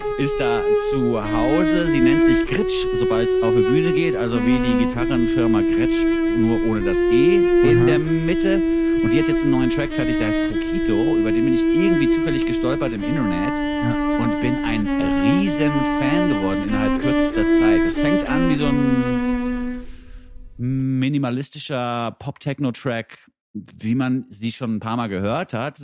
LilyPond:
\new Staff \with { instrumentName = "viola" } { \time 4/4 \tempo 4 = 97 gis'2 dis'4 e'4 | fis'2. b4 | e'2. f'4~ | f'4 e'2. |
dis'4 e'2.~ | e'4 d'2. | cis'4 d'2 c'8 d'8 | e'4 d'8 c'8 b2 | }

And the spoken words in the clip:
ist da zu Hause. Sie nennt sich Gritsch, sobald es auf die Bühne geht. Also wie die Gitarrenfirma Gretsch, nur ohne das E in Aha. der Mitte. Und die hat jetzt einen neuen Track fertig, der heißt Pokito. Über den bin ich irgendwie zufällig gestolpert im Internet. Ja. Und bin ein riesen Fan geworden innerhalb kürzester Zeit. Es fängt an wie so ein minimalistischer Pop-Techno-Track, wie man sie schon ein paar Mal gehört hat.